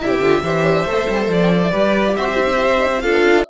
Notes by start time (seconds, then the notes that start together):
0.01 C3 E4 G4 E5
0.20 D3 F4
0.42 E3 G4 C5
0.84 A3 A4
1.09 G3
1.27 F3 D5
1.71 G3 G4 B4
2.16 C4 C5 E5
3.01 D4 F4 A4 F5